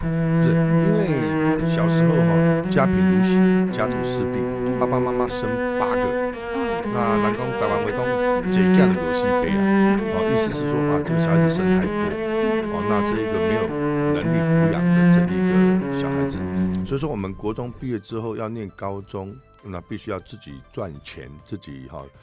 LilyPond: \new Staff \with { instrumentName = "cello" } { \time 4/4 \tempo 4 = 114 e2 dis4 e4~ | e4 fis2 b,4~ | b,2 b2 | ais4 gis4 ais4 b4 |
fis4 b4 g4 a4 | d4 e4 fis8 gis8 a4 | gis4 a4 d4 e4 | f4 fis4 cis4 fis,4 | }